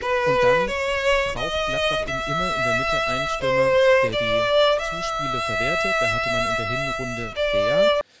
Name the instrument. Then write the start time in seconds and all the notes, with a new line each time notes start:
violin
0.01 B4
0.67 C#5
1.36 D#5
2.07 E5
3.41 C5
4.12 D5
4.78 E5
7.36 D5